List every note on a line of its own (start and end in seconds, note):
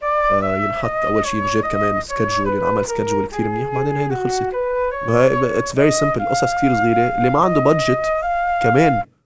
0.01 0.41 D5
0.41 0.82 E5
0.82 1.23 D#5
1.24 1.62 C#5
1.62 2.03 D#5
2.08 2.45 C#5
2.45 2.86 B4
2.87 3.28 A#4
3.31 4.09 G#4
4.09 4.51 F#4
4.52 4.91 B4
4.91 5.73 C#5
5.76 6.17 D#5
6.18 7.41 F5
7.41 8.22 D#5
8.22 9.04 F5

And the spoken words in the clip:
آه، ينحط أول شيء ينجاب كمان schedule ينعمل schedule كثير منيح. بعدين هيدي خلصت. It's very simple قصص كثير صغيرة. اللي ما عنده budget كمان